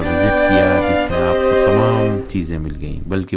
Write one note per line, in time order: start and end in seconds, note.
0.00 1.10 B3
0.00 1.10 D4
0.00 1.08 D5
0.00 0.81 G5
0.81 1.08 F5
1.08 2.20 C4
1.08 2.22 G4
1.08 2.17 C5
1.08 2.19 D#5